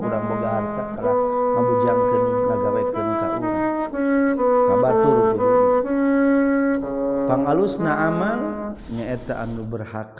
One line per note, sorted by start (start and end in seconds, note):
0.00 0.97 G#3
1.00 2.93 B3
2.93 3.40 E4
3.40 3.89 D#4
3.91 4.36 C#4
4.36 4.84 B3
4.86 5.34 A3
5.37 5.82 B3
5.82 6.79 C#4
6.80 7.77 C#3
7.77 8.74 G#3